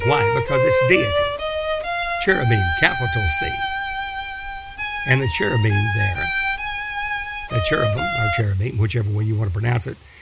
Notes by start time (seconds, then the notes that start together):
0.00 A#4
0.46 C5
0.91 D5
1.39 D#5
1.83 F5
2.27 G5
4.77 G#5
5.20 A#5
5.69 G#5
6.14 G5
6.57 G#5
7.49 D#5
7.97 F5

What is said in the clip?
Why? Because it's deity. Cherubim, capital C. And the cherubim there, the cherubim, or cherubim, whichever way you want to pronounce it,